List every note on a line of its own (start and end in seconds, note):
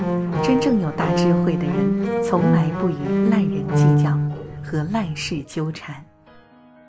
0.00 0.33 F3
0.34 1.01 D#3
1.04 1.71 F3
1.71 2.04 G3
2.04 2.37 A#3
2.39 2.72 E3
2.72 3.03 F#3
3.03 3.70 G3
3.70 4.37 D3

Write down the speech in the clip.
真正有大智慧的人，从来不与烂人计较。”和烂事纠缠。